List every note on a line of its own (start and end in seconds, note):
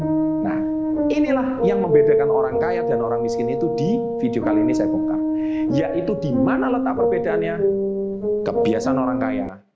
0.00 0.95 D#4
0.95 1.25 D4
1.25 1.57 C4
1.58 1.87 A#3
1.87 2.50 A3
2.51 4.41 A#3
4.42 5.68 D#4
5.69 6.32 C#4
6.32 6.95 C4
6.96 7.26 A#3
7.26 7.58 G#3
7.58 8.20 G3
8.20 8.52 G#3
8.53 8.83 A#3
8.83 9.46 C4